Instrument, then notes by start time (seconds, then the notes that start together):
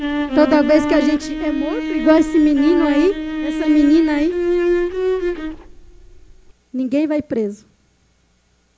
viola
0.00 D4
0.28 C4
0.59 D4
1.19 D#4
2.56 D4
3.09 D#4
4.30 F4
4.91 F#4
5.20 F4
5.36 D#4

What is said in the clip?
Toda vez que a gente é morto, igual esse menino aí, essa menina aí, ninguém vai preso.